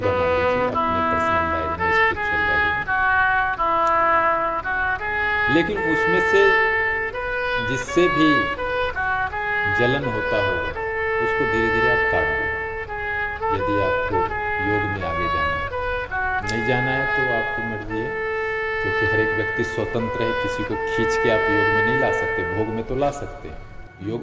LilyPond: \new Staff \with { instrumentName = "oboe" } { \time 4/4 \tempo 4 = 84 b4 e'4. a'8 gis'4 | fis'4 e'4. fis'8 gis'4 | a'2 b'4 cis''4 | b'8 fis'8 gis'4 b'4 a'4~ |
a'2 gis'8. a'16 b'8. a'16 | gis'4 cis''4 b'8 fis'8 gis'4~ | gis'4 a'2. | b'4 a'2. | }